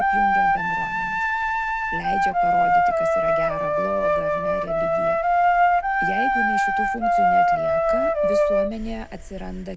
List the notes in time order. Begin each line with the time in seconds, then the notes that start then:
0.00 G5
0.56 A5
2.03 G5
2.33 F5
2.91 E5
3.49 D5
4.66 E5
5.22 F5
5.81 G5
7.00 F5
7.56 E5
8.14 D5